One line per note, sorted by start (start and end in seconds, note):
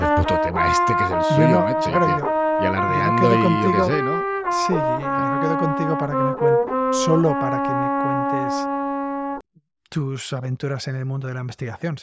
0.00 0.24 D4
0.24 0.52 D#4
0.57 1.11 F4
1.11 1.92 D#4
1.92 2.20 F4
2.25 2.76 D#4
2.76 3.87 F4
3.90 4.44 G4
4.44 4.72 F4
4.74 5.00 D#4
5.00 6.09 C#4
6.09 6.37 C4
6.39 6.67 A#3
6.68 7.23 C4
7.23 9.41 C#4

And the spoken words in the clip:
del puto tema este que es el Yo suyo, no, macho. y que- yo, y alardeando y yo qué contigo- sé, ¿no? Sí, Claro. yo no quedo contigo para que me cuentes, solo para que me cuentes tus aventuras en el mundo de la investigación.